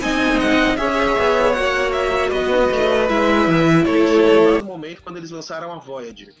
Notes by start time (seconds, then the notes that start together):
0.00 C4 D#4 D#5 G#5
0.39 F#5
0.76 C#4 G#4 C#5 E5
1.18 B3
1.52 A#3 F#4 F#5
1.92 E5
2.29 B3 B4 D#5
2.71 A3
3.08 G#3 E4 E5
3.47 E3
3.84 A3 A4 C#5